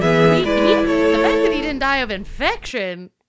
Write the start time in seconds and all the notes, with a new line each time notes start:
0.00 E3 B3 G#4 E5
0.42 G#3 E4 B4 D5
0.86 A3 A4 C#5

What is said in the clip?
We he the fact that he didn't die of infection